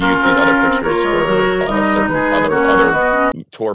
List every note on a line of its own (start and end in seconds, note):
0.00 0.18 A#3
0.00 0.83 C#4
0.00 0.82 F4
0.00 0.83 A#4
0.22 0.42 C4
0.42 0.62 C#4
0.62 0.83 C4
0.82 1.03 A#3
0.82 1.26 F4
0.82 2.07 A#4
0.82 1.66 C#5
1.03 1.24 G#3
1.26 1.68 F#3
1.26 1.67 F#4
1.66 2.09 G3
1.66 2.50 D#4
1.66 2.08 D#5
2.08 2.50 G#3
2.08 2.50 G#4
2.08 2.48 B4
2.48 2.91 A#3
2.48 2.92 C#4
2.48 3.32 F#4
2.48 2.90 C#5
2.91 3.32 B3
2.91 3.12 B3
2.91 3.32 D#5
3.12 3.32 C#4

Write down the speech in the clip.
used these other pictures for, uh, certain other, other tour